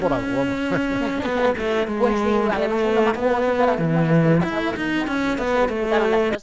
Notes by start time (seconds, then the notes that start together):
0.00 C#4
1.22 B3
1.58 A3
1.87 G#3
2.55 A3
3.15 B3
3.78 E3
4.43 E4
4.76 D#4
5.07 C#4
5.38 B3
5.69 A3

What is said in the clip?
por algo, vamos. pues sí, además es lo más jugosito ahora mismo y es que el pasado mismo se disputaron las dos